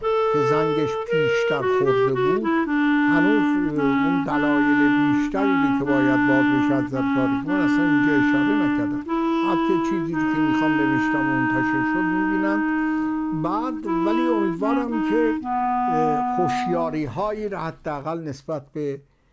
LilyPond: \new Staff \with { instrumentName = "clarinet" } { \time 4/4 \tempo 4 = 113 a'2 ais'4 fis'8 g'8 | fis'8 e'8 d'2 cis'4 | d'2 cis'4 d'4~ | d'4 cis'4 d'2~ |
d'4 e'2 dis'4~ | dis'1~ | dis'2 e'4. cis'8 | dis'4 b2. | }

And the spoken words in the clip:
که زنگش پیشتر خورده بود هنوز اون دلایل بیشتری رو که باید باز بشه از در تاریخ من اصلا اینجا اشاره نکردم. بعد که چیزی که می‌خوام نوشتم و منتشر شد می‌بینن. بعد ولی امیدوارم که هوشیاری هایی را حداقل نسبت به